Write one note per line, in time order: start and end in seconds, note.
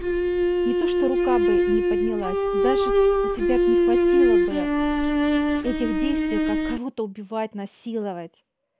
0.00 2.22 F4
2.22 3.36 G4
3.39 4.50 F4
4.50 5.63 D4
5.63 6.77 D#4